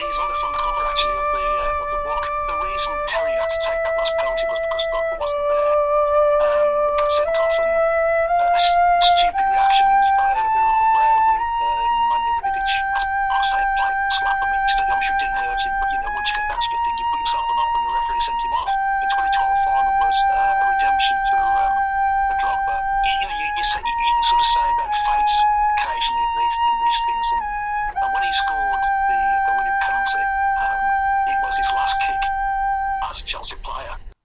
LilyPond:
\new Staff \with { instrumentName = "flute" } { \time 4/4 \tempo 4 = 58 d''2. e''4~ | e''4 d''2 e''4 | f''4 g''4 a''4 ais''4 | g''2.~ g''8 gis''8 |
ais''2 g''2~ | g''2~ g''8 gis''8 ais''4 | gis''4 ais''4. gis''8 g''4~ | g''1 | }